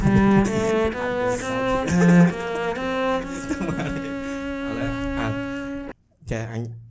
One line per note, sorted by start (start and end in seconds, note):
0.01 0.46 G3
0.46 0.92 A3
0.93 1.39 B3
1.41 1.86 C4
1.86 2.30 F3
2.30 2.75 A#3
2.75 3.22 C4
3.22 5.88 C#4